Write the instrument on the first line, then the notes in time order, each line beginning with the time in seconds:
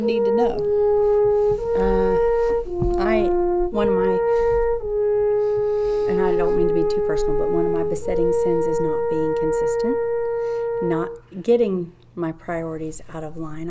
horn
0.00 A#4
0.53 G#4
1.58 A#4
2.65 F4
3.73 A#4
4.80 G#4
8.01 A#4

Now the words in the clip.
need to know? Uh, I one of my, and I don't mean to be too personal, but one of my besetting sins is not being consistent, not getting my priorities out of line.